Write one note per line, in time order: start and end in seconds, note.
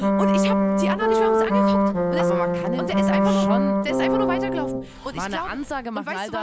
0.00 0.97 G3
0.99 1.47 A3
1.48 1.93 G3
1.93 2.89 F3
2.91 3.85 G3
3.85 4.82 C3